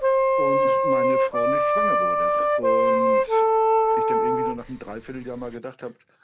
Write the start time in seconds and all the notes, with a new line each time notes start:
0.00 C5
1.31 D5
2.61 C5
3.27 A4